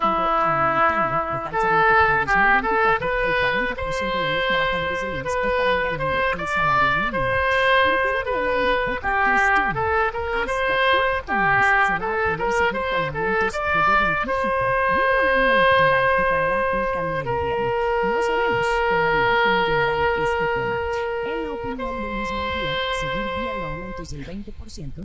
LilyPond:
\new Staff \with { instrumentName = "oboe" } { \time 4/4 \tempo 4 = 80 e'2 a'4 g'8 a'8 | b'4 c''2 b'4 | c''8 d''4 c''4. b'4 | g'4 a'8 ais'8 c''4 g'4 |
a'8 ais'8 c''8 a'8 d''4 c''4~ | c''2. ais'4~ | ais'1~ | ais'4 c''2. | }